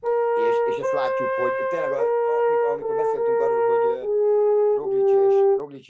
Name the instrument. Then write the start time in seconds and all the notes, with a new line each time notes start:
horn
0.03 A#4
0.81 C5
1.97 A#4
2.81 A4
3.16 A#4
4.01 G#4
4.82 G4